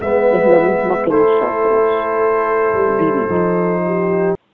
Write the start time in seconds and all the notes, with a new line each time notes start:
0.00 G#3 B3 B4 E5
1.08 A3 E4 A4 C5
2.73 G3
3.28 F3 D#4
3.85 G4